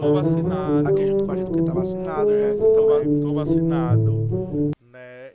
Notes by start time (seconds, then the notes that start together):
0.01 D3
0.21 E3
0.44 F#3
0.65 D3
0.85 G3
1.29 F#3
1.50 E3
1.74 F#3
2.15 G#3
2.60 A3
3.02 D3
3.46 E3
3.88 A2
4.30 F#3
4.51 D3